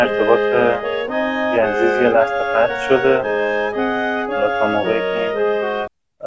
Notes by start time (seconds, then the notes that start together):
0.00 G#3 G#4 C5 D#5
0.82 A#3 C#5
1.07 C4 D#4 D#5 G#5
1.60 G#3 G#4 C5 F#5
2.12 C#4 C#5 F5
2.67 A#3 A#4 F#5
3.20 G#3 D#4 C5 G#5
3.71 C4 G#4 D#5 F#5
4.28 C#4 C#5 F5
4.81 F#3 A#4 D#5
5.32 G#3 G#4 C5
5.61 F#4